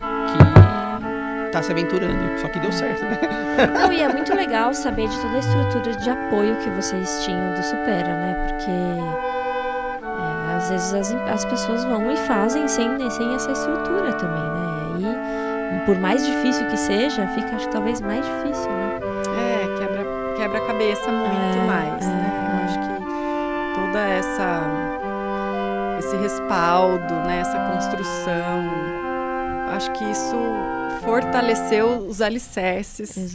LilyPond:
<<
  \new Staff \with { instrumentName = "flute" } { \time 4/4 \tempo 4 = 60 a'4 e''2 fis''4~ | fis''4 g''2 fis''4~ | fis''4 g''4 fis''4 e''4~ | e''4 d''2 e''4 |
fis''2 e''4 d''4 | e''4 fis''4 g''4 a''4 | g''4. f''8 e''4 f''4 | gis''4 g''2 f''4 | }
  \new Staff \with { instrumentName = "oboe" } { \time 4/4 e'4 a'2.~ | a'4 b'4 a'2~ | a'4 b'4 fis'4 b'4 | a'8 g'8 fis'2 a'4~ |
a'2 g'8 a'8 b'4 | c''2 b'4 d''4~ | d''4 b'4 c''2~ | c''2~ c''8 ais'8 a'4 | }
  \new Staff \with { instrumentName = "clarinet" } { \time 4/4 cis'8 b8 cis'8 d'8 e'8 cis'8 d'4~ | d'2 e'4 d'4~ | d'1 | cis'4 a2 cis'4 |
d'4 c'8 d'8 e'8 f'8 g'4~ | g'4 a'4 d'4 f'4 | d'4 g'2 c'4 | f'2 e'4 c'4 | }
  \new Staff \with { instrumentName = "bassoon" } { \time 4/4 a8 gis8 a8 b8 cis'8 a8 d'4 | cis'4 b4 cis'4 d'4~ | d'4 b4 a4 g4 | a4 d2 a4 |
d'4 a8 b8 c'4 g4 | c'8 b8 a4 g4 d'4 | b4 g4 c'4 gis8 g8 | f4 c'4 c4 f4 | }
>>